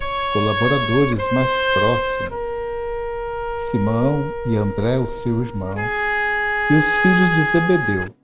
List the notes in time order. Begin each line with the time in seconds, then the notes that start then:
0.00 C#5
1.18 C5
2.30 A#4
5.75 G#4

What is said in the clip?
colaboradores mais próximos, Simão e André, o seu irmão, e os filhos de Zebedeu,